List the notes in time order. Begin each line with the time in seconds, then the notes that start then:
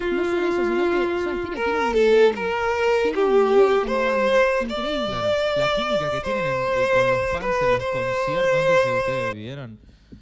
0.00 F4
1.55 A#4
1.93 A4
2.35 A#4
3.14 G4
3.87 C5
4.69 D5
6.23 C5
7.41 B4
7.79 C5